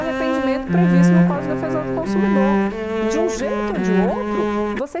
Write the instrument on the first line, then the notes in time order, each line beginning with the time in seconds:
cello
0.00 C4
0.68 F3
1.33 C3
2.05 G3
2.71 A3
3.40 G#3
3.76 F#3
4.08 G#3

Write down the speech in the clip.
arrependimento previsto no Código de Defesa do Consumidor. De um jeito ou de outro, você